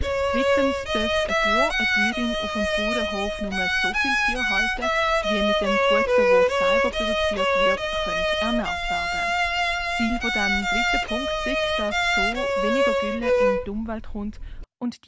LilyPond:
\new Staff \with { instrumentName = "violin" } { \time 4/4 \tempo 4 = 141 cis''2 dis''4 e''4 | fis''4 dis''2.~ | dis''16 fis''4 gis''4 fis''4 e''8.~ | e''16 dis''4 cis''4 b'4 cis''8.~ |
cis''16 dis''4 cis''4 dis''4.~ dis''16~ | dis''16 f''2.~ f''8. | fis''4 f''4 dis''2 | f''4 cis''2 b'4 | }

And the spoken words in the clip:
Drittens darf ein Bauer, eine Bäuerin auf dem Bauernhof nur so viel Tiere halten, wie mit dem Futter, das selber produziert wird, könnte ernährt werden. Ziel von dem dritten Punkt ist, dass so weniger Gülle in die Umwelt kommt und